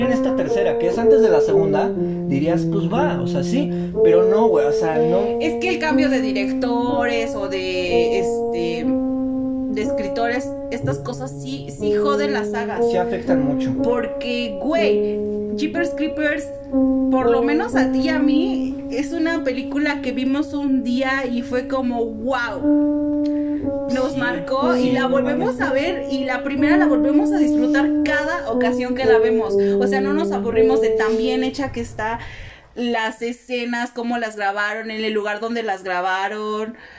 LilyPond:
\new Staff \with { instrumentName = "tuba" } { \time 4/4 \tempo 4 = 61 c'8 ais8 a8 g8 f8 e8 f4 | a4 ais4 c'4 cis'4 | ais4 c'4 cis'4 cis4 | gis4 ais8 c'8 cis'4 gis4 |
cis'4 c'8 ais8 c'4 cis'4~ | cis'2. d'4 | cis'4 b4 cis'4 d'4~ | d'8 cis'8 b8 a8 g4 a4 | }